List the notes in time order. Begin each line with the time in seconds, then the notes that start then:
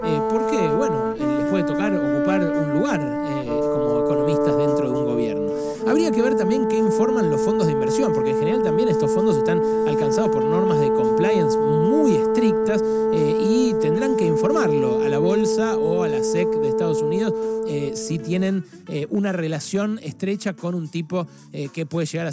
0.00 A3
1.17 D4
3.45 D3
5.77 A3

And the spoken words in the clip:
porque, bueno, les puede tocar ocupar un lugar como economistas dentro de un gobierno. Habría que ver también qué informan los fondos de inversión, porque en general también estos fondos están alcanzados por normas de compliance muy estrictas y tendrán que informarlo a la bolsa o a la SEC de Estados Unidos eh, si tienen eh, una relación estrecha con un tipo eh, que puede llegar a